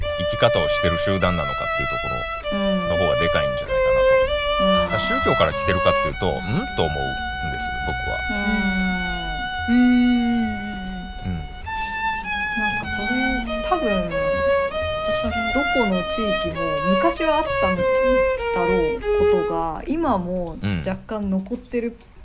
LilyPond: \new Staff \with { instrumentName = "violin" } { \time 4/4 \tempo 4 = 98 d''2 e''2 | d''2 c''4 d''4 | e''4 cis''4 fis''2~ | fis''1~ |
fis''2. a''4 | gis''4 fis''4 dis''4 cis''4 | dis''4 f''4 dis''4 cis''4 | dis''8 cis''8 c''4 ais'4 gis'4 | }